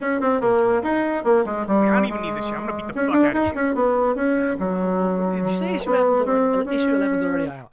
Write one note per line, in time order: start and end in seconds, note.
0.00 0.21 C#4
0.21 0.41 C4
0.41 0.82 A#3
0.83 1.24 D#4
1.24 1.45 A#3
1.45 1.66 G#3
1.67 2.09 G3
2.09 2.92 G#3
2.95 3.11 C#4
3.11 3.32 D4
3.32 3.53 D#4
3.54 3.74 C#4
3.74 4.15 B3
4.15 4.56 C#4
4.59 5.84 F#3
5.85 6.25 B3
6.25 6.65 C4
6.65 7.48 C#4